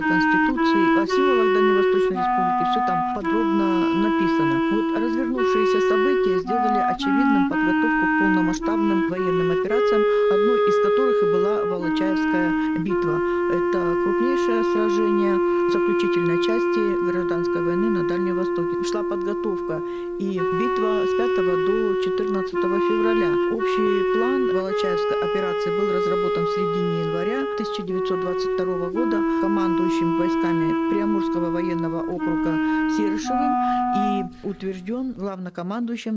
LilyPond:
\new Staff \with { instrumentName = "clarinet" } { \time 4/4 \tempo 4 = 56 dis'8 e'8 fis'4 b4 e'4~ | e'4 fis'4 b8 cis'8 dis'4 | e'8 fis'8 gis'2 dis'4 | f'1~ |
f'2. fis'4~ | fis'4 f'4 fis'4 gis'4~ | gis'2 fis'4 e'4~ | e'2 dis'4 b4 | }